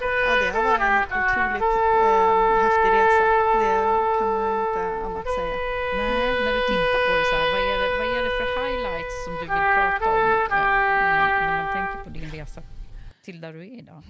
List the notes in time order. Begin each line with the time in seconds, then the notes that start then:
0.00 B4
0.53 A4
0.79 G4
1.10 F#4
1.59 A4
5.24 B4
9.47 G4
10.00 A4
10.49 G4